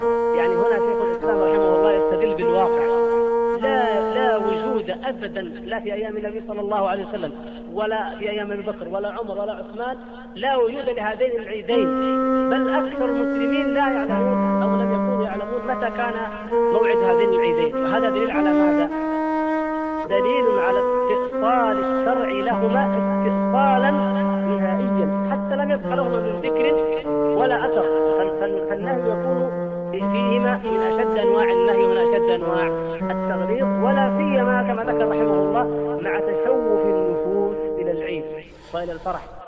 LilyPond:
\new Staff \with { instrumentName = "bassoon" } { \time 4/4 \tempo 4 = 50 ais4 dis4 ais4 a4 | ais1~ | ais4.~ ais16 c'4 cis'4 g16~ | g8. gis4 ais4 c'8 d'8 dis'16~ |
dis'8. b4 c'4 g4~ g16~ | g4. f8 dis8 d8 dis4 | f4 g8 a8 ais4 e8 fis8 | g4 d4 dis2 | }